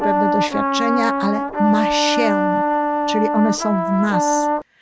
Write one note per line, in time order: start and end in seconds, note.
0.00 0.50 D4
0.50 1.53 C#4
1.53 3.59 D4
3.59 4.10 E4
4.10 4.61 D4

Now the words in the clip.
pewne doświadczenia, ale ma się, czyli one są w nas.